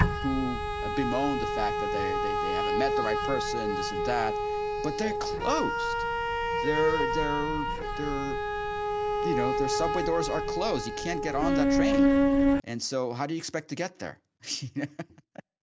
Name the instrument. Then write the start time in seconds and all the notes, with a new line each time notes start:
cello
0.00 G#4
5.40 A#4
7.81 G#4
11.41 C#4